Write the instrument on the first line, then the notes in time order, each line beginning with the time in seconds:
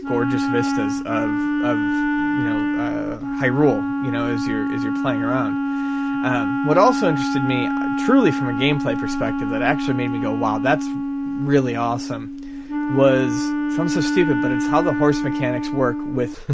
clarinet
0.00 C#4
1.05 D4
3.18 C#4
12.68 D4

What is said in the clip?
gorgeous vistas of of you know uh, Hyrule. You know, as you're as you're playing around. Um, what also interested me, uh, truly from a gameplay perspective, that actually made me go, "Wow, that's really awesome," was sounds so stupid, but it's how the horse mechanics work with